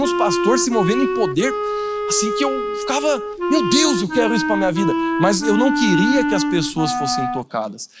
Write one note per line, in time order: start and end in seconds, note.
0.01 0.68 F4
0.68 1.36 F#4
1.36 3.38 G#4
3.38 4.05 F4
4.06 4.72 D#4
4.72 5.37 E4
5.37 6.72 D4
6.73 7.41 B3